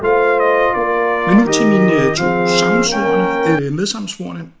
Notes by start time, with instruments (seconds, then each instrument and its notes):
0.00 tuba A3, trombone F4, horn C5, trumpet F5
0.39 trumpet D#5
0.73 tuba A#3, horn A#4, trumpet D5
1.44 tuba D#3, trombone G4, trumpet D#5
2.16 tuba F3, trombone C4, horn G#4, trumpet F5
2.86 tuba A#3, trombone C#4, horn A#4, trumpet G5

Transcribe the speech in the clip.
Men nu til mine øh, to sammensvorene, øh, medsammensvorene.